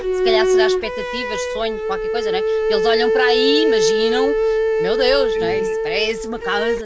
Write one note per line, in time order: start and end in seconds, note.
0.00 0.80 F#4
0.82 1.60 B4
1.60 6.40 A4
6.41 6.81 A#4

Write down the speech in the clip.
se calhar será expectativas, sonho, qualquer coisa, não é? Eles olham para aí, imaginam, meu Deus, não é? Isso parece uma coisa